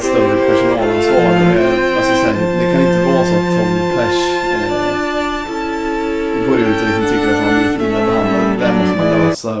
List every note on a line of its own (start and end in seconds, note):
0.00 0.37 C4
0.00 0.78 E4
0.00 0.79 G4
0.00 0.78 C5
0.37 0.76 A#3
0.78 1.17 A3
0.78 1.94 F4
0.78 1.57 A4
0.78 1.57 F5
1.17 1.56 F3
1.57 2.34 C4
1.57 4.68 C5
1.57 2.33 G5
1.94 2.33 E4
2.33 3.89 F3
2.33 5.44 F4
2.33 6.62 A5
3.92 4.68 F4
4.68 5.45 D4
4.68 5.45 D5
5.45 7.03 C#4
5.45 7.00 E4
5.45 8.96 A4
6.64 7.00 G5
7.00 7.78 D4
7.00 7.79 D4
7.00 7.78 F#5
7.79 8.18 A3
7.79 8.56 C#4
7.79 8.56 E5
8.23 8.58 G3
8.58 8.96 F#3
8.58 8.97 D4
8.58 9.35 D5
8.96 9.35 E3
8.96 9.35 E4
8.96 9.35 G#4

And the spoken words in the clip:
större personalansvar och jag, alltså så här, det kan inte vara så att 12 pers eh, går ut och liksom tycker att de har blivit illa behandlade. Det där måste man lösa